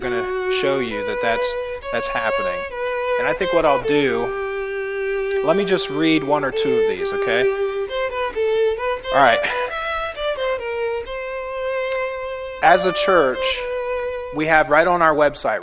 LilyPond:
\new Staff \with { instrumentName = "violin" } { \time 4/4 \tempo 4 = 133 fis'2 b'2 | cis''2 b'4. c''8 | b'8 a'8 g'2.~ | g'2~ g'8 a'4 g'8~ |
g'4. c''8 b'8 a'4 b'8 | c''8 d''8 b'8 e''4 d''8 c''8 ais'8~ | ais'8 c''2.~ c''8 | d''4. c''8 b'2 | }